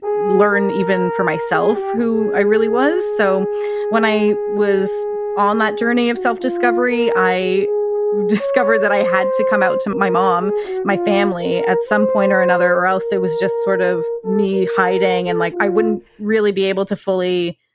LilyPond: \new Staff \with { instrumentName = "horn" } { \time 4/4 \tempo 4 = 120 gis'4 ais'2 gis'8 g'8 | gis'1~ | gis'1~ | gis'16 fis'8 f'4 ais'4 gis'4~ gis'16~ |
gis'8. cis''4 c''2 ais'16~ | ais'8. gis'8 fis'8 f'4 ais'4 c''16~ | c''4.~ c''16 ais'2~ ais'16~ | ais'8 a'8 ais'4. a'8 f'4 | }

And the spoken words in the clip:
learn even for myself who I really was. So when I was on that journey of self discovery, I discovered that I had to come out to my mom, my family at some point or another, or else it was just sort of me hiding and like I wouldn't really be able to fully